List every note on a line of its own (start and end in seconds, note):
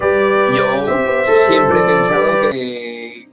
0.00 0.86 G3
0.00 1.26 G4
0.00 0.82 B4
0.00 0.83 D5
0.86 1.06 C4
0.86 2.13 C5
0.86 1.70 E5
1.06 1.27 B3
1.26 1.46 A3
1.26 2.11 A4
1.46 1.67 G3
1.69 2.11 F3
1.69 2.52 D5
2.11 2.52 G3
2.11 2.52 G4
2.11 2.52 B4